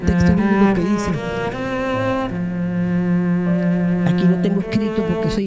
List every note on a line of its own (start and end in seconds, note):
0.01 0.38 F3
0.38 0.76 G3
0.77 1.14 G#3
1.14 1.52 A#3
1.52 2.29 C4
2.30 4.60 F3
4.62 5.38 A3